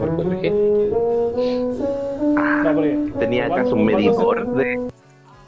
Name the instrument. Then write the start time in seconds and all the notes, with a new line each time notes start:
tuba
0.00 E3
0.24 F#3
0.44 G#3
0.90 A#3
1.33 B3
1.79 C#4
2.18 D4
3.14 C#4
3.56 B3
4.01 A#3
4.45 B3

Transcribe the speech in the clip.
por 4G. Ah, No, porque ¿Tenía Osvaldo- acaso un Osvaldo medidor de...?